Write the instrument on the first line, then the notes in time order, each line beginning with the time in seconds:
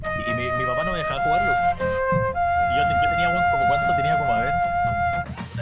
flute
0.02 D#5
1.15 F5
1.78 C5
2.33 F5